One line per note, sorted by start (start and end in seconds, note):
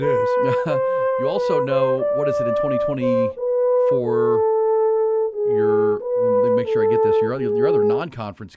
0.00 0.67 B4
0.67 1.33 C5
1.33 1.67 B4
1.68 1.98 C5
1.98 2.98 D5
3.00 3.33 C5
3.36 4.03 B4
4.03 5.32 A4
5.32 5.99 G#4
6.00 6.64 B4
6.64 7.31 A4
7.35 8.01 G#4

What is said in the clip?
is. you also know what is it in 2024? Your let me make sure I get this. Your other, your other non-conference